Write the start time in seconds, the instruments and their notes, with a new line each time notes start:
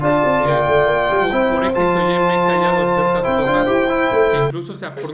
0.00 tuba D4, trombone F4, horn D5, violin A5
0.23 tuba C4
0.45 tuba A#3, violin G5
0.67 tuba A3
0.86 tuba A#3
1.10 tuba G3
1.31 tuba C4, trombone E4, horn C5
1.73 tuba F3, trombone F4, violin A5
3.22 tuba C4, trombone E4, violin G5
3.45 tuba D4, trombone F4
3.66 tuba E4, trombone G4
3.88 trombone E4
4.11 tuba A3